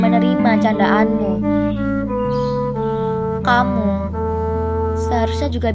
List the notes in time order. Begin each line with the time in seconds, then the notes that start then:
0.00 D4
0.68 D3
1.41 D4
1.74 C#4
2.06 B3
2.73 A3
3.42 G3
4.11 A3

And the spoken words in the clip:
menerima candaanmu kamu seharusnya juga